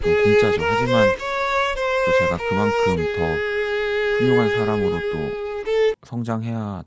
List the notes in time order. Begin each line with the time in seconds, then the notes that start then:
0.02 G#4
0.59 A#4
0.86 C5
1.19 C#5
1.75 C5
2.38 A#4
2.96 G#4
5.65 A4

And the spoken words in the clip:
그건 공짜죠. 하지만 또 제가 그만큼 더 훌륭한 사람으로 또 성장해야